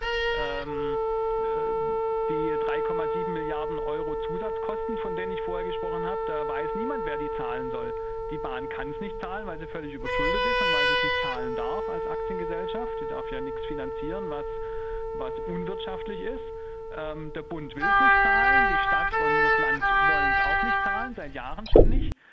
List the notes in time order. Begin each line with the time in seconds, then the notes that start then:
0.01 A#4
0.65 A4
10.04 B4
11.36 A4
17.80 G4
19.11 A4
19.80 G4